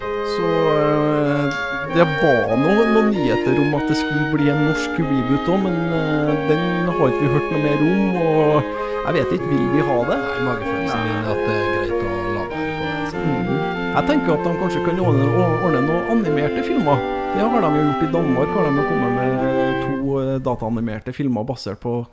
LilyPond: <<
  \new Staff \with { instrumentName = "oboe" } { \time 4/4 \tempo 4 = 96 dis''2 f''4 g''4 | gis''4 ais''8 gis''8 fis''4 f''4 | dis''4 f''4 g''4 gis''4~ | gis''2 dis''4 cis''4 |
f''4 g''4 gis''4 cis''4 | g''4 f''2 c''4 | d''2 f''2 | e''4 d''2 c''4 | }
  \new Staff \with { instrumentName = "flute" } { \time 4/4 c''2 cis''2 | dis''4 ais'2~ ais'8 gis'8~ | gis'2 cis''2 | c''8 ais'8 c''2 gis'4 |
cis''2 c''4 ais'4~ | ais'4 a'8 g'8 a'2 | ais'4 f'2 g'4~ | g'4 a'4 g'2 | }
  \new Staff \with { instrumentName = "viola" } { \time 4/4 gis'2. ais'4 | gis'8 fis'8 f'4 dis'4 d'4 | dis'2 cis'8 dis'8 f'4 | dis'8 cis'8 dis'4 gis'8 fis'8 f'4 |
gis'4 cis'8 dis'8 f'2 | dis'8 d'8 c'8 ais8 c'4 f'4~ | f'4 ais4 c'4 d'4~ | d'8 c'4 b16 a16 b4 e'4 | }
  \new Staff \with { instrumentName = "tuba" } { \time 4/4 gis2 cis'4 c'8 ais8 | c'4 d'4 dis'4 ais4 | c'4 cis'8 c'8 ais4 gis4~ | gis2. cis4 |
cis'4 ais4 gis4 ais4 | dis4 f2. | ais,4 ais4 a4 b4 | c'4 f4 g4 c4 | }
>>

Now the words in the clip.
Så eh, det var noe- noen nyheter om at det skulle bli en norsk reboot òg, men eh, den har ikke vi hørt noe mer om. Og jeg vet ikke, vil vi ha det? Nei, magefølelsen min er at det er greit å la være på det. altså. Mm. Jeg tenker at de kanskje kan ordne, ordne noen animerte filmer. Det har de jo gjort i Danmark. har de jo kommet med to eh, dataanimerte filmer basert på